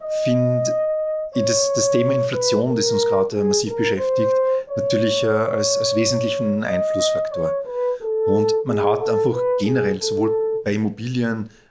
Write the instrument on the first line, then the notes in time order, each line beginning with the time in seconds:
horn
0.00 D#5
1.32 C#5
2.32 B4
2.66 A#4
3.31 G#4
3.66 A#4
3.97 C5
4.67 C#5
6.65 D#5
7.31 C#5
7.65 B4
8.00 A4
8.66 G#4
8.99 A4
9.32 B4
9.63 G#4
10.00 A4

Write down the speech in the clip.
finde das, das Thema Inflation, das uns gerade massiv beschäftigt, natürlich äh, als, als wesentlichen Einflussfaktor. Und man hat einfach generell sowohl bei Immobilien